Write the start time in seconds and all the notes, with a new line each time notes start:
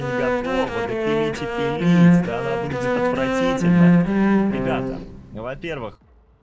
0.00 B3
0.45 C4
0.67 A#3
0.88 A3
1.36 A#3
1.79 F3
2.25 A#3
2.71 B3
3.16 C4
3.60 F3
4.05 G3
4.50 C3